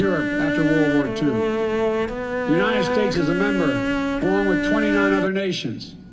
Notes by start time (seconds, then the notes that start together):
0.00 D4
1.05 A3
2.08 B3
3.16 C#4
4.22 D4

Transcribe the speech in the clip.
Europe after World War II. The United States is a member, along with 29 other nations,